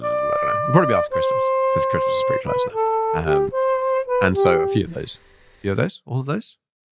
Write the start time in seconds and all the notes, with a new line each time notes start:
0.00 D5
1.10 C5
2.43 B4
2.71 A4
3.22 G4
3.51 C5
4.05 B4
4.30 G4